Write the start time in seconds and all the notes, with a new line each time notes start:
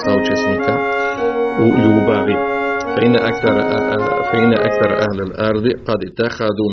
0.00 C4 D#4 G#4 D#5
0.56 C#4 F5
1.17 A#3 A#4 F#5
1.70 C4 D#4 G#4
2.27 C#4 F5
2.84 A#3 A#4 F#5
3.42 C4 D#4 G#4
3.98 C#4 F4 F5
4.25 F#4 A#4
4.53 G#3 G#4 C5 D#5